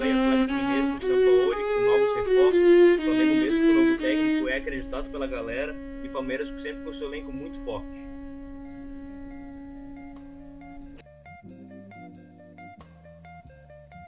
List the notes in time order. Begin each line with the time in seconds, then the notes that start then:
0.00 C4
0.48 C#4
1.02 F#4
1.51 G#4
2.26 F#4
2.51 F4
2.98 D#4
3.48 E4
3.99 D#4
4.46 C#4